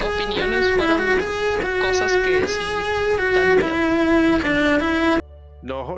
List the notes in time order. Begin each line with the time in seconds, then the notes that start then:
0.00 G#4
0.39 F#4
0.79 E4
0.98 F#4
1.19 G#4
1.62 F#4
2.44 G#4
3.18 F#4
3.61 E4
4.42 D4
4.80 E4